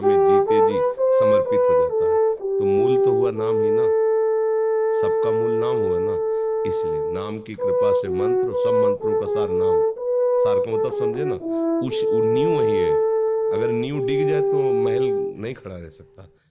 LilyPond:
\new Staff \with { instrumentName = "horn" } { \time 4/4 \tempo 4 = 125 g'4 a'8 b'8 c''4 b'4 | a'4 g'2 a'4~ | a'1~ | a'2.~ a'8. b'16~ |
b'8. fis'4 b'4 a'8 gis'8 a'16~ | a'8. b'4. a'8 gis'8 fis'8 e'16~ | e'8. a'2.~ a'16~ | a'4 g'2. | }